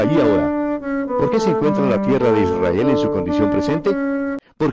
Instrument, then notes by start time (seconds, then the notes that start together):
bassoon
0.00 D4
0.80 C#4
1.07 B3
1.35 A3
1.62 G3
2.17 A3
2.78 D3
3.25 D4
3.83 C#4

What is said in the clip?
allí ahora. ¿Por qué se encuentra la tierra de Israel en su condición presente? ¿Por